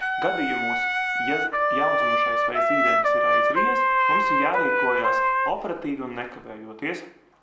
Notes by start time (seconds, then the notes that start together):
0.00 F#5
1.51 D5
2.54 E5
3.03 D5
3.55 C5
4.53 B4
5.03 C5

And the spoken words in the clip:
Gadījumos, ja jaundzimušais vai zīdainis ir aizries, mums ir jārīkojas operatīvi un nekavējoties.